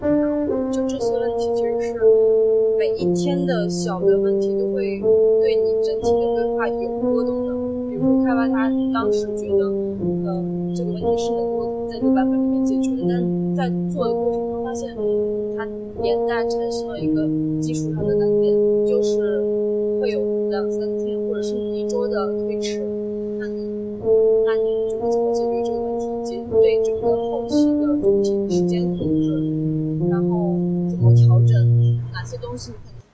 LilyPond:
\new Staff \with { instrumentName = "tuba" } { \time 4/4 \tempo 4 = 60 d'8 c'8 ais4 a4 f4 | g4 a4 ais4 b4 | c'4 gis8 g8 f4 ais4 | c'4 f4 ais4 gis4 |
ais4 dis4 gis2~ | gis1 | a4 ais4. a8 ais8 d'8 | g8 f8 dis4 f4 ais,4 | }